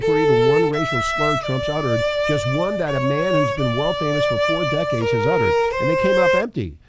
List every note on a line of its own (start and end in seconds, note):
0.01 0.72 A4
0.73 1.43 E5
1.43 2.85 D5
2.87 3.57 C#5
3.57 5.00 D5
5.00 5.71 A#4
5.71 6.42 C5